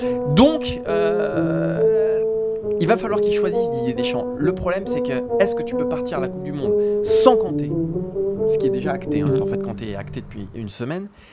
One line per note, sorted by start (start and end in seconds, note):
0.00 0.86 B3
0.86 1.30 G#3
1.33 1.75 E3
1.75 2.62 A3
2.62 2.84 G#3
2.86 3.08 F#3
3.10 3.52 G#3
3.52 3.95 A#3
3.95 4.39 B3
4.41 4.85 F#3
4.85 5.29 B3
5.29 5.71 A#3
5.71 6.15 B3
6.15 6.59 F#3
6.62 7.06 G#3
7.06 7.47 A3
7.47 7.69 D3
7.70 7.92 E3
7.93 8.14 F#3
8.14 8.36 G3
8.37 8.59 A3
8.59 8.81 G3
8.83 9.05 F#3
9.06 9.27 D3
9.27 9.71 G3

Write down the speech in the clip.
Donc, euh, il va falloir qu'ils choisissent Didier Deschamps. Le problème, c'est que est-ce que tu peux partir à la Coupe du Monde sans Kanté? Ce qui est déjà acté. Hein. Mm. En fait, Kanté est acté depuis une semaine.